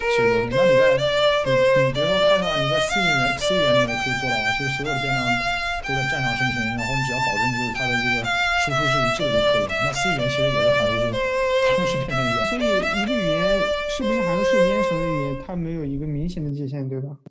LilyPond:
\new Staff \with { instrumentName = "violin" } { \time 4/4 \tempo 4 = 124 ais'4 c''4 d''4 c''4 | d''4 dis''4 f''4 d''4 | g''2 f''2 | g''2 a''2 |
g''4 f''4 e''4 d''4 | e''8 f''8 d''2 c''4~ | c''4 e''4 d''8 e''16 f''16 d''4~ | d''4 c''2. | }